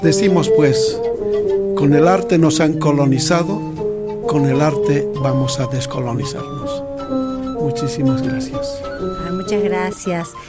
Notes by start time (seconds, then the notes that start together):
0.01 G3
0.45 A3
0.92 A#3
1.19 G#3
1.43 G3
1.90 A#3
2.36 D#3
3.77 G#3
4.22 A#3
4.70 G#3
5.19 C#4
6.13 C#3
6.60 C#4
7.09 C4
7.54 A#3
7.99 C4
8.51 C#4
8.99 F#3
9.45 G#3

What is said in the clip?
decimos pues, con el arte nos han colonizado, con el arte vamos a descolonizarnos. Muchísimas gracias. muchas gracias.